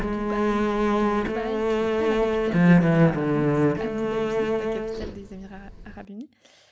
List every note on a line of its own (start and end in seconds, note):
0.00 1.25 G#3
1.26 2.51 A3
2.53 2.82 F3
2.82 3.13 E3
3.14 3.76 D3
3.76 5.01 A3